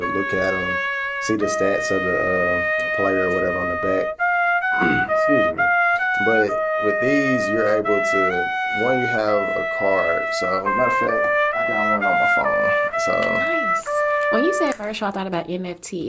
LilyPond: \new Staff \with { instrumentName = "trumpet" } { \time 4/4 \tempo 4 = 130 cis''2. dis''4~ | dis''1~ | dis''4 f''4 fis''4 dis''4 | f''4 fis''4 dis''2~ |
dis''4 e''4 fis''2 | e''2. c''4 | d''4 e''4 f''4 d''4 | e''2 d''2 | }